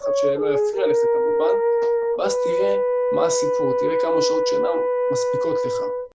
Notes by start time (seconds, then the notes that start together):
0.00 C#5
0.35 G#4
0.73 A#4
2.21 B4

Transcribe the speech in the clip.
אחד שלא יפריע לך כמובן, ואז תראה מה הסיפור, תראה כמה שעות שינה מספיקות לך,